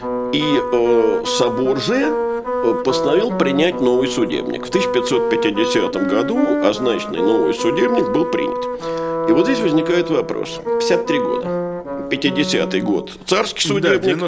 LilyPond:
\new Staff \with { instrumentName = "bassoon" } { \time 4/4 \tempo 4 = 147 b,4 b4 ais4 b4 | gis4 ais4 b4 e4 | fis4 b,2~ b,8 b8~ | b8 ais4 b4 cis'4 d'8~ |
d'8 gis4 ais4 b4.~ | b4. e2~ e8~ | e2 ais4 b4 | f4 cis4 fis2 | }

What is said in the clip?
и э, собор же э, постановил принять новый судебник. В 1550 году означенный новый судебник был принят. И вот здесь возникает вопрос. 53 года– 50-й год. Царский судебник. Да,